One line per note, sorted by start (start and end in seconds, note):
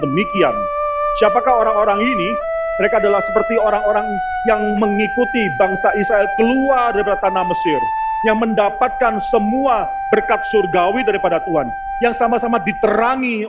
0.00 2.40 D5
2.41 3.59 E5
3.59 4.79 F#5
4.81 7.21 G5
7.21 8.40 A5
8.40 13.20 G5